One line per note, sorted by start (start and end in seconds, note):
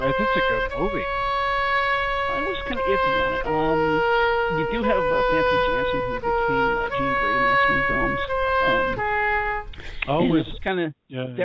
0.00 0.69 C5
0.69 2.75 C#5
2.75 3.44 C5
3.45 4.82 A#4
4.82 6.19 B4
6.22 6.90 A#4
6.90 8.28 C#5
8.28 8.97 C5
8.97 9.66 G#4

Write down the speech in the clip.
I think it's a good movie. I was kind of iffy on it. Um, you do have uh, Famke Janssen, who became uh, Jean Grey in the X Men films. Um, Oh, and is it's kind of yeah, that yeah.